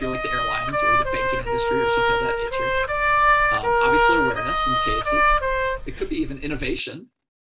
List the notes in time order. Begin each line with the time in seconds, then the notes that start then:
0.00 D#5
0.72 D5
1.05 C5
1.45 A#4
2.51 C5
2.88 D5
3.62 A#4
4.35 D#5
5.05 D5
5.41 C5